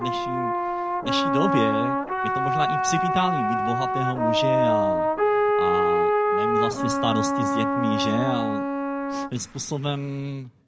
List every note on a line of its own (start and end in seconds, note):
0.00 1.03 F4
1.03 2.07 C#4
2.08 4.15 F#4
4.15 5.17 D#4
5.17 6.72 G#4
6.73 9.32 C#4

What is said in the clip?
dnešní, v dnešní době by to možná i přivítali mít bohatého muže a, a nevím vlastně starosti s dětmi, že? A tím způsobem